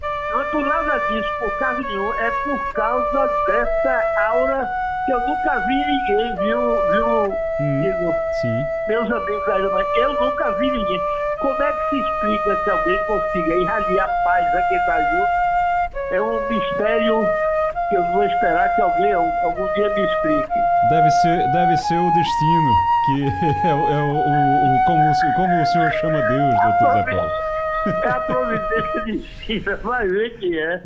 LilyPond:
\new Staff \with { instrumentName = "flute" } { \time 4/4 \tempo 4 = 66 d''2 cis''4 d''4 | e''4 fis''2 d''4 | e''2 d''2~ | d''8 dis''2. f''8~ |
f''4. cis''4 dis''4 f''8~ | f''4. dis''4 f''4 fis''8 | gis''8 ais''4 gis''4 fis''4. | f''8 dis''8 f''8. dis''2~ dis''16 | }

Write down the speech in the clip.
não é por nada disso, por causa nenhum, é por causa dessa aura que eu nunca vi ninguém, viu, viu, hum, digo, sim. meus amigos aí, mas eu nunca vi ninguém. Como é que se explica que alguém consiga irradiar paz a quem está junto? É um mistério que eu vou esperar que alguém algum dia me explique. Deve ser, deve ser o destino, que é, é o, o, o, como, como o senhor chama Deus, doutor Zé Paulo. É a providência divina, vai ver que é.